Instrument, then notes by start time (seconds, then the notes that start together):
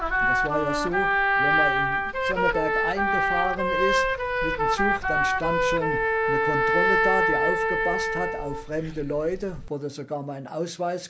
oboe
0.00 E4
0.10 F#4
0.49 D4
0.92 G4
2.13 C5
2.35 A#4
2.53 A4
2.96 G4
3.57 C5
4.18 B4
4.58 A4
4.77 G4
5.02 F#4
5.41 B4
5.80 A4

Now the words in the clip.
Und das war ja so, wenn man in Sonneberg eingefahren ist mit dem Zug, dann stand schon eine Kontrolle da, die aufgepasst hat auf fremde Leute, wurde sogar mein Ausweis